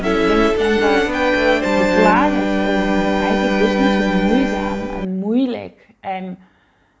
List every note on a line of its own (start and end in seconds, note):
0.00 0.53 C#4
0.00 0.55 E4
0.00 1.09 A4
0.00 0.56 E5
0.55 5.05 D4
0.55 0.81 D4
0.55 1.12 F#5
0.81 1.06 C#4
1.06 1.32 B3
1.12 1.59 B4
1.12 1.62 G5
1.35 1.62 A3
1.59 1.89 G3
1.59 2.12 C5
1.59 2.15 A5
1.89 2.15 F#3
2.15 5.05 G3
2.15 5.05 B4
2.15 5.05 G5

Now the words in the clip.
Want ik denk het zijn vaak de klagers over hun eigen business. Hoe moeizaam en moeilijk en